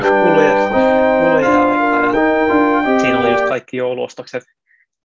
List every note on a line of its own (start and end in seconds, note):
0.00 0.71 G3
0.00 0.71 D4
0.00 0.71 B4
0.00 1.41 G5
0.71 1.44 C4
0.71 1.42 D#4
0.71 1.77 C5
1.41 2.11 D4
1.41 2.14 F4
1.41 2.12 F5
1.79 2.82 A#4
2.11 2.47 D#4
2.11 2.48 D#4
2.11 3.52 G5
2.48 2.85 D4
2.48 2.84 F4
2.82 3.20 C4
2.82 3.52 G4
2.82 3.18 D#5
3.20 3.52 A#3
3.20 3.52 D5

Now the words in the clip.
kulujen, kulujen aikaa ja siinä oli just kaikki jouluostokset